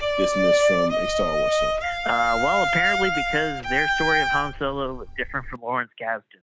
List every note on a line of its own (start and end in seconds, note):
0.00 0.90 D5
0.90 1.81 D#5
1.81 3.62 F5
3.63 4.54 G5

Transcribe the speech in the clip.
dismissed from a Star Wars film? Uh, well, apparently because their story of Han Solo was different from Lawrence Kasdan.